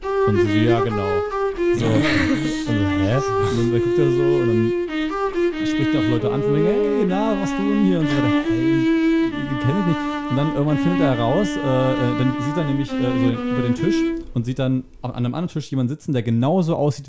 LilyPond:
\new Staff \with { instrumentName = "viola" } { \time 4/4 \tempo 4 = 135 g'8. f'16 dis'8 f'16 g'16 gis'4 g'8 f'8 | dis'2 d'4 g'4 | f'2. dis'8 g'8 | f'8 dis'4. gis2 |
cis'2 d'4 e'4~ | e'4 d'2. | cis'4 d'2.~ | d'4 c'4 b4 e'4 | }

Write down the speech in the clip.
Und sie so, ja, genau. So. und so, hä? Und dann, dann guckt er so und dann spricht ihn auch Leute an, von wegen, hey, na, was machst du denn hier? Und so weiter, hey, ich kenne ich nicht. Und dann irgendwann findet er heraus, äh, äh, dann sieht er nämlich äh, so den, über den Tisch und sieht dann an einem anderen Tisch jemanden sitzen, der genauso aussieht